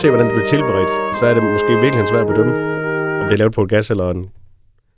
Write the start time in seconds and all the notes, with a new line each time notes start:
0.00 G3 D#4 A#4 D#5
0.58 C#5
1.13 G#3 G#4 C5
2.24 D#3 A#4
2.82 G4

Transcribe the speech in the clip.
ser, hvordan det bliver tilberedt, så er det måske i virkeligheden svært at bedømme, om det er lavet på et gas eller en,